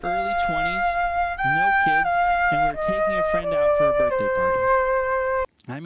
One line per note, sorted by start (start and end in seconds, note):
0.03 1.37 F5
1.37 2.04 G5
2.04 2.72 F5
2.73 3.41 D#5
3.42 4.10 D5
4.10 5.45 C5